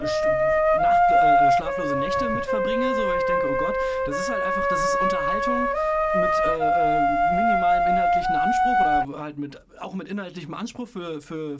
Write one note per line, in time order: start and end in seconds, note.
0.00 0.78 D#5
0.78 1.60 F5
1.63 2.45 C#5
2.45 4.09 C5
4.09 5.73 C#5
5.73 6.56 D#5
6.58 8.21 F5
8.21 9.03 F#5